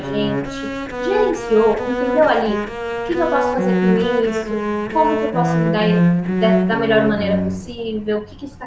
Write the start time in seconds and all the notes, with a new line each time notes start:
0.00 C#3
0.45 C#4
0.90 B3
1.34 A#3
1.77 B3
2.25 A#3
2.45 G#3
2.67 A#3
3.13 B3
3.57 F#3
4.01 B3
4.25 A3
4.45 G#3
4.91 A3
5.33 E3
5.79 F3
6.27 F#3
6.71 C#3
7.16 F#2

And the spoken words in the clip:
gente, gerenciou, entendeu ali o que, que eu posso fazer com isso, como que eu posso lidar da melhor maneira possível, o que, que isso está